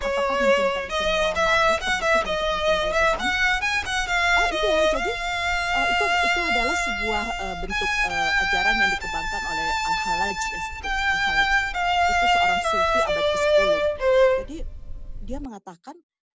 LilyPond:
\new Staff \with { instrumentName = "violin" } { \time 4/4 \tempo 4 = 133 cis''2 dis''4 e''4 | fis''8 e''8 dis''4. e''8 fis''4 | gis''8 fis''8 f''4 dis''4 f''4~ | f''1~ |
f''4 gis''4 g''2 | a''1 | g''2 f''2 | e''4 d''2 c''4 | }